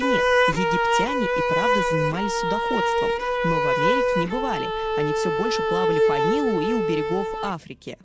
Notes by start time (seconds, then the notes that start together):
0.00 B4
0.55 A#4
1.06 B4
2.14 A#4
3.19 B4
4.29 A4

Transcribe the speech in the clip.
нет? Египтяне и правда занимались судоходством, но в Америке не бывали. Они все больше плавали по Нилу и у берегов Африки.